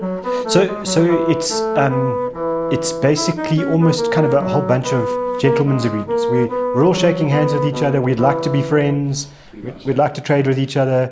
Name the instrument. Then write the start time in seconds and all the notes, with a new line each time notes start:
bassoon
0.00 F#3
0.23 B3
0.43 A3
0.66 G#3
0.85 F#3
1.06 E3
1.48 A3
1.88 B3
2.33 E3
3.14 E4
3.36 D#4
3.55 C#4
3.80 B3
3.96 A#3
4.39 F#3
4.82 B3
5.42 A#3
5.65 G#3
6.06 A#3
6.48 B3
6.91 F#3
7.29 B3
7.70 B2
8.16 E3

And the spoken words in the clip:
So, so it's, um, it's basically almost kind of a whole bunch of gentlemen's agreements. We, we're all shaking hands with each other. We'd like to be friends. We'd like to trade with each other.